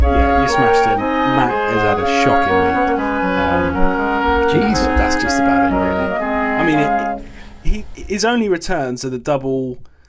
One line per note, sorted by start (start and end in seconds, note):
0.00 0.47 C#4
0.00 0.50 G#4
0.00 0.97 C#5
0.00 0.51 F5
0.47 0.97 A#3
0.47 0.97 A#4
0.47 0.98 G5
0.97 1.48 C4
0.97 1.46 D#4
0.97 1.47 D#5
0.97 1.72 G#5
1.46 1.99 G#3
1.46 2.46 G#4
1.46 1.96 C5
1.74 1.99 F#5
1.96 2.47 C#4
1.96 2.95 C#5
1.96 2.47 F5
2.47 2.72 A#3
2.47 4.68 C#4
2.47 2.96 F#5
2.73 2.86 B3
2.86 2.96 A#3
2.96 3.21 G#3
2.96 3.71 B4
2.96 3.71 G#5
3.21 3.46 F#3
3.48 3.72 F3
3.72 3.96 F#3
3.72 4.72 A#4
3.72 5.21 F#5
3.96 4.21 G#3
4.21 4.70 A#3
4.68 5.20 C4
4.68 5.30 D#4
4.68 5.71 G#4
5.21 5.69 C#4
5.21 5.70 F5
5.34 5.94 C#4
5.69 6.18 F#3
5.69 6.19 A#4
5.69 6.69 D#5
5.94 6.07 C4
6.08 6.20 A#3
6.19 6.69 G#3
6.19 6.69 C4
6.19 7.18 G#4
6.69 7.20 C#3
6.69 7.19 G#3
6.69 7.20 F5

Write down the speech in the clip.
Yeah, you smashed him. Mac has had a shocking week. Um, that's, Jesus. that's just about it, really. I mean, it, it, he his only returns are the double